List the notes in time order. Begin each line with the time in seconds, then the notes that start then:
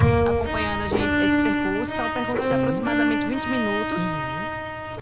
0.00 A#3
0.45 D#4
0.99 D4
1.89 D#4
2.37 C4
2.85 D4
3.32 D#4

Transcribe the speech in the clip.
acompanhando a gente esse percurso. Então, um percurso de Sim. aproximadamente 20 minutos. Uhum.